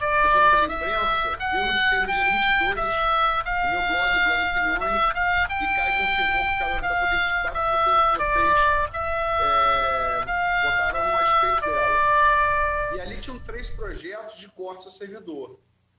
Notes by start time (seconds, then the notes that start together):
0.00 D5
0.68 E5
1.39 F#5
2.07 G5
2.75 E5
3.45 F5
4.79 E5
5.14 F5
5.49 G5
6.82 F5
7.53 E5
8.18 D5
8.93 E5
10.26 F5
10.93 E5
11.61 D5